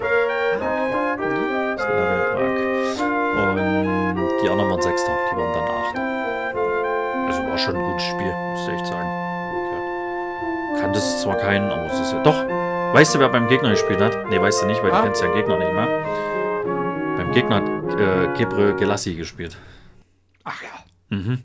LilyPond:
<<
  \new Staff \with { instrumentName = "trumpet" } { \time 4/4 \tempo 4 = 101 f''8 g''8 gis''4 g''4 f''4 | dis''4 f''4 g''8 gis''8 ais''4 | a''4 ais''4 g''4 f''8 g''8~ | g''4 a''2.~ |
a''2. g''4~ | g''4 a''4 d''4 dis''4 | f''8 dis''8 d''4 dis''4 c''4 | cis''2 b'4 ais'4 | }
  \new Staff \with { instrumentName = "horn" } { \time 4/4 cis''4 c''4 ais'8 dis''8 c''4~ | c''4 ais'2 c''4~ | c''4 d''4 c''2~ | c''1~ |
c''2 d''2 | c''2 ais'2 | c''4 ais'2 gis'4~ | gis'8 fis'8 f'8 fis'8 gis'8 f'8 fis'4 | }
  \new Staff \with { instrumentName = "trombone" } { \time 4/4 ais'4 dis'8 f'8 g'4 gis'4 | g'4 f'4 dis'8 f'8 g'4 | f'2 e'4 f'4~ | f'8 e'8 f'2.~ |
f'1 | e'4 f'2 g'4 | f'2 dis'2 | cis'4 gis4 cis'2 | }
  \new Staff \with { instrumentName = "tuba" } { \time 4/4 ais4 c'8 d'8 dis'8 c'8 gis8 ais8 | c'4 d'4 dis'4 e'4 | f'4 ais4 c'8 ais8 a4 | c'4 f2. |
f'4. e'8 d'8 c'8 ais4 | c'4 f4 ais4 a8 g8 | a4 ais8 gis8 g8 dis8 gis8 fis8 | f8 dis8 cis8 dis8 f8 cis8 fis4 | }
>>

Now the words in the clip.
Ah, okay. Slavia Prag. Und die anderen waren Sechster. Die waren dann Achter. Also war schon ein gutes Spiel, muss ich echt sagen. Okay. Kannte es zwar keinen, aber es ist ja. Doch! Weißt du, wer beim Gegner gespielt hat? Nee, weißt du nicht, weil Ah. du kennst ja den Gegner nicht mehr. Beim Gegner hat äh, Gebre Gelassi gespielt. Ach ja.